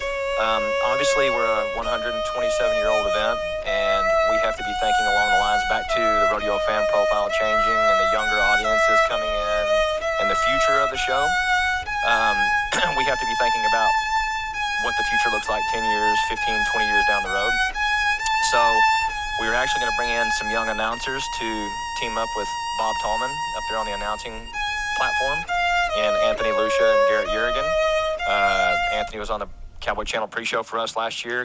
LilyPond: \new Staff \with { instrumentName = "violin" } { \time 4/4 \tempo 4 = 66 cis''2 dis''2 | e''4 fis''4. e''8 dis''4 | e''4 fis''8 e''8 dis''4 e''4 | fis''4 gis''4 a''2 |
gis''4 a''4 gis''4 fis''8 gis''8 | a''4 gis''2 ais''4~ | ais''2. gis''4 | f''8 dis''8 cis''4 dis''4 f''4 | }